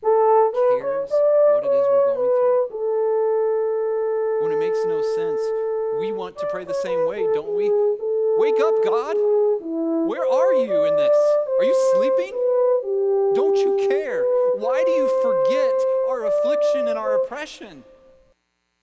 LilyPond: \new Staff \with { instrumentName = "horn" } { \time 4/4 \tempo 4 = 111 a'4 b'8 cis''8 d''4 cis''4 | b'4 a'2.~ | a'2.~ a'8. d''16~ | d''16 cis''8 b'8 a'8 gis'4 a'4~ a'16~ |
a'8. gis'4 e'4 c''4 d''16~ | d''4~ d''16 c''4. b'4 g'16~ | g'2 b'4 c''4~ | c''2 d''4. c''8 | }